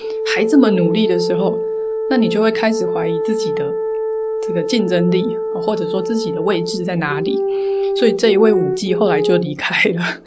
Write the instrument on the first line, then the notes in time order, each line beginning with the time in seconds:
horn
0.00 A4
7.06 G4
8.21 F#4
8.84 G#4